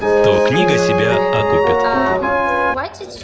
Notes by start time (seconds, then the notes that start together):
0.00 G#3 D#4 C5 G#5
0.52 F3 G#4 C#5
1.09 F#3 A#5
1.36 G#3
1.63 A#3 F#4
1.93 C4
2.08 F#3
2.20 C#4 F4 G#5
2.46 B4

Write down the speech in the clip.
то книга себя окупит.